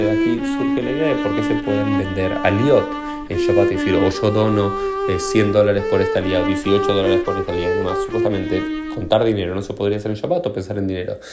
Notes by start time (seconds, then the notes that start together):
0.00 E4
0.37 C#4
0.82 D4
1.63 C#4
2.02 D4
3.33 F4
3.73 D4
4.13 G4
5.78 A4
6.22 D4
6.64 G4
7.03 F4
7.25 G4
7.48 A4
7.87 G4
8.11 F4
8.30 D#4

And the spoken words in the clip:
De aquí surge la idea de por qué se pueden vender aliot en Shabbat y decir, o oh, yo dono 100 eh, dólares por esta aliot, 18 dólares por esta aliot y demás. Supuestamente contar dinero no se podría hacer en Shabbat o pensar en dinero.